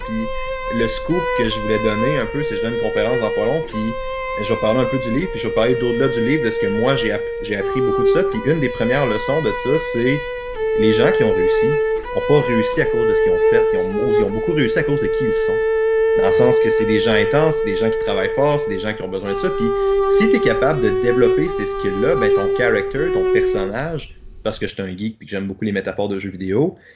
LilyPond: \new Staff \with { instrumentName = "viola" } { \time 4/4 \tempo 4 = 81 c''4. b'8 c''4 ais'4~ | ais'4 c''2 ais'4~ | ais'2~ ais'16 g'4 b'8.~ | b'2~ b'16 a'4.~ a'16~ |
a'16 b'4 a'4. gis'8 a'8.~ | a'1~ | a'2 g'2 | fis'4 g'2 fis'4 | }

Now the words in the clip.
Puis le scoop que je voulais donner un peu, c'est que je donne une conférence dans pas long, puis je vais parler un peu du livre, puis je vais parler d'au-delà du livre, de ce que moi, j'ai appris beaucoup de ça. Puis une des premières leçons de ça, c'est les gens qui ont réussi n'ont pas réussi à cause de ce qu'ils ont fait. Ils ont, ils ont, beaucoup réussi à cause de qui ils sont. Dans le sens que c'est des gens intenses, c'est des gens qui travaillent fort, c'est des gens qui ont besoin de ça. Puis si tu es capable de développer ces skills-là, ben ton character, ton personnage, parce que je suis un geek et que j'aime beaucoup les métaphores de jeux vidéo,